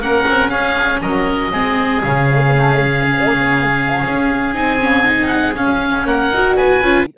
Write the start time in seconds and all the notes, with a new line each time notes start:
0.00 A#3 C#4 A#4 F#5
0.27 C4
0.49 C#4 G#4 F5
1.01 F#3 A#4 D#5
1.52 G#3 C4 G#4
2.02 C#3 C#4 F5
4.04 C#4
4.54 C4 D#4 G#5
4.80 C#4
5.03 D#4
5.27 F#5
5.55 C#4 F5
6.05 A#3 A#4 F#5
6.31 D#4 F#4
6.55 B3 B4 G#5
6.81 C#4 F4